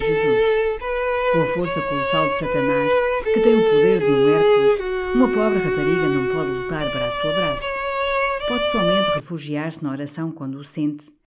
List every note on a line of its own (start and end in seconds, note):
0.00 0.77 A4
0.80 1.60 B4
1.64 2.42 C#5
2.42 3.22 B4
3.24 4.00 A4
4.00 4.79 G#4
4.79 6.79 F#4
6.80 7.60 D5
7.61 8.40 C#5
8.40 9.20 D5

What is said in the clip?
Jesus. Com a força colossal de Satanás, que tem o poder de um Hércules, uma pobre rapariga não pode lutar braço a braço. Pode somente refugiar-se na oração quando o sente